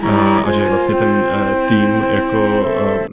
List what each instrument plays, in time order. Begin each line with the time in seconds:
0.00 cello G3, viola E4, saxophone C#5, flute A#5
0.42 cello G#3, viola F4, saxophone C5, flute G#5
0.67 cello A#3
0.90 cello C4, flute G5
1.34 viola E4
2.63 viola A4, flute E5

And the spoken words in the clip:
a že vlastně ten tým jako